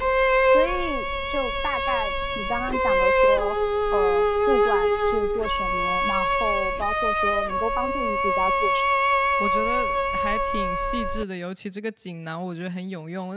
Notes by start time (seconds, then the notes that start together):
0.00 C5
0.66 C#5
2.72 C5
3.37 G#4
5.44 C#5
6.81 D#5
7.49 C#5